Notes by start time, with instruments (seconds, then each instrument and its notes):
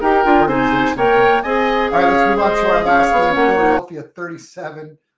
0.00 bassoon D#4, clarinet G4, oboe A#4, flute G5
0.24 bassoon D4, clarinet F4
0.45 bassoon C4, clarinet D#4, oboe C5, flute G#5
0.96 bassoon A#3, clarinet A#4, oboe C#5, flute G5
1.42 bassoon C4, clarinet G#4, oboe D#5, flute G#5
1.90 bassoon C#4, oboe C#5, flute F5
2.37 bassoon G#3, oboe C5, flute D#5
2.84 bassoon C#4, oboe C#5, flute F5
3.12 bassoon B3
3.29 bassoon A#3, clarinet C#4, flute F#5
3.56 clarinet D#4